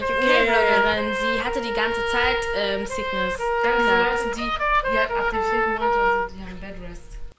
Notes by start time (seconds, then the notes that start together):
0.00 C5
0.47 A#4
0.96 C5
1.45 A#4
2.89 C5
3.38 A#4
4.37 D#5
4.59 D5
4.83 C5
5.09 A#4
5.32 A4
5.80 A#4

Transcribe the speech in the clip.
UK-Bloggerin, sie hatte die ganze Zeit ähm, Sickness. Dann diese gehabt. Leute, die ja, ab dem vierten Monat oder so, die haben Bedrest.